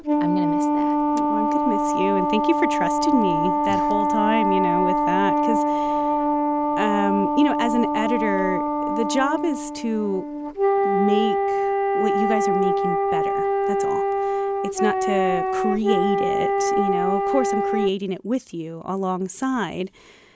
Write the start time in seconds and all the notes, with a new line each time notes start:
0.00 D4
10.54 G4
14.72 F#4
15.80 G4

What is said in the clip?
I'm going to miss that. Oh, I'm going to miss you. And thank you for trusting me that whole time, you know, with that. Because, um, you know, as an editor, the job is to make what you guys are making better. That's all. It's not to create it, you know. Of course, I'm creating it with you alongside,